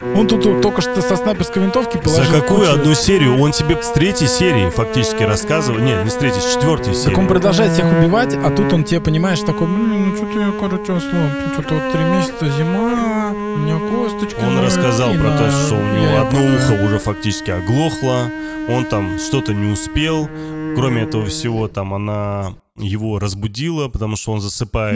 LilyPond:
\new Staff \with { instrumentName = "cello" } { \time 4/4 \tempo 4 = 89 b,4 b4 ais4 b4 | ais8 gis8 ais4 b4 a4 | gis8 a8 b4 b,4 e4 | cis4 gis2.~ |
gis16 cis'4 c'4 ais4 gis8.~ | gis4~ gis16 ais8 c'8 cis'4 c'8.~ | c'16 d'4 dis'2~ dis'8.~ | dis'2 dis2 | }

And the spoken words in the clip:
Он тут только что со снайперской винтовки положил За какую кучу- одну серию? Он тебе с третьей серии фактически рассказывал. Нет, не с третьей, с четвертой серии. Так он продолжает всех убивать, а тут он тебе, понимаешь, такой, блин, ну что-то я, короче, ослаб, что-то вот три месяца зима, у меня косточки Он ноют, рассказал про на- то, что у него я- одно я- ухо уже фактически оглохло, он там что-то не успел. Кроме этого всего, там она его разбудила, потому что он засыпает.